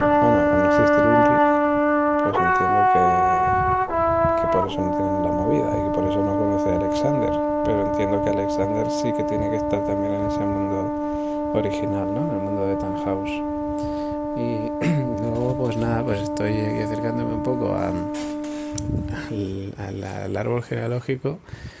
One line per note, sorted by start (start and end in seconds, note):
0.00 2.34 D4
2.36 3.89 F#4
3.89 4.67 E4
4.69 19.48 D4